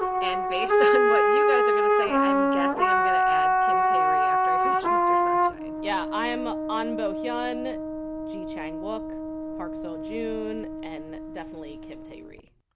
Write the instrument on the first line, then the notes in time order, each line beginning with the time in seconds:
trombone
0.00 F#4
0.69 G#4
2.08 C#4
2.78 F#4
4.83 F4
5.52 D#4